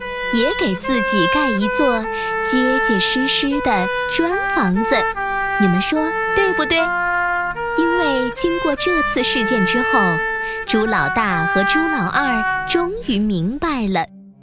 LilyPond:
\new Staff \with { instrumentName = "oboe" } { \time 4/4 \tempo 4 = 149 b'2 c''2 | b'4 a'2.~ | a'8. b'2 g'4 a'16~ | a'8. g'2 a'4~ a'16~ |
a'8. f'2 ais'4~ ais'16~ | ais'8. c''4 d''4 a'4~ a'16~ | a'2~ a'8 g'8 fis'4 | g'2 fis'2 | }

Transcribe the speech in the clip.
也给自己盖一座结结实实的砖房子。你们说对不对？因为经过这次事件之后。猪老大和猪老二终于明白了，